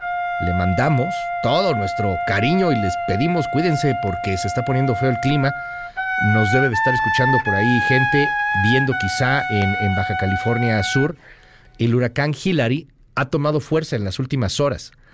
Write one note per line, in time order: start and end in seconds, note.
0.00 5.93 F5
5.96 6.70 F#5
6.71 7.44 A5
7.44 8.90 G#5
8.90 11.12 F#5